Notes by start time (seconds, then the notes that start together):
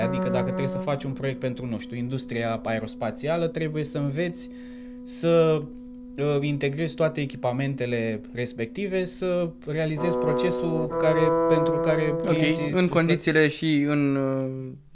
0.00 F#3
0.87 B3
9.95 B2
10.88 E3